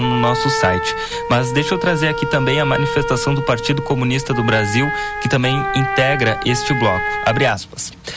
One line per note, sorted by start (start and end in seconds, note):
0.00 1.07 A4
1.10 4.30 A#4
4.30 5.37 G#4
5.42 6.46 G4
6.46 7.53 G#4